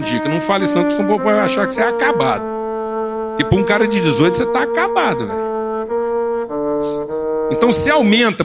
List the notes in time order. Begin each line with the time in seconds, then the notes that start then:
0.00 D#4
0.58 D4
1.16 C4
1.74 A#3
2.35 A3
3.53 A#3
5.26 A3
5.88 A#3
6.47 D3
7.06 D#3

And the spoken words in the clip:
dica. Não fale isso não, porque o vai achar que você é acabado. Porque para um cara de 18 você está acabado, velho. Então você aumenta